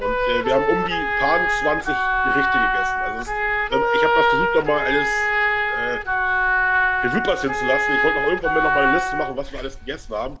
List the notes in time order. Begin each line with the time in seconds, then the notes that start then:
0.00 B4
0.44 A4
0.89 G#4
1.84 F#4
3.26 G#4
3.70 A#4
4.65 G#4
6.05 F#4
7.47 G#4
8.43 F#4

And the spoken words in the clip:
Und wir, wir haben um die paar 20 Gerichte gegessen. Also es, ich habe das versucht, nochmal alles äh, Revue passieren zu lassen. Ich wollte noch irgendwann mir noch mal eine Liste machen, was wir alles gegessen haben.